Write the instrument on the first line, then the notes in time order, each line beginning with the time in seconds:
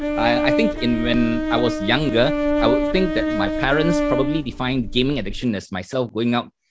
viola
0.00 D4
0.76 D#4
2.22 D4
2.93 D#4
3.68 D4